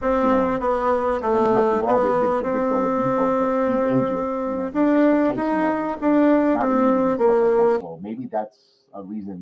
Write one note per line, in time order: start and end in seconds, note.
0.01 0.60 C4
0.60 1.21 B3
1.21 1.82 A3
1.86 2.42 B3
2.42 4.72 C4
4.73 5.34 D4
5.36 5.97 D#4
6.00 6.59 D4
6.59 7.18 C4
7.18 7.79 A#3